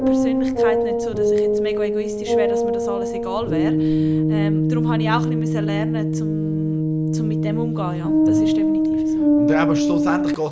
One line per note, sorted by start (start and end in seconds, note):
0.00 0.55 C4
0.55 1.12 A#3
1.13 2.26 G#3
2.26 3.41 A#3
3.47 8.05 D#3
8.05 9.19 D#4
9.19 10.34 D4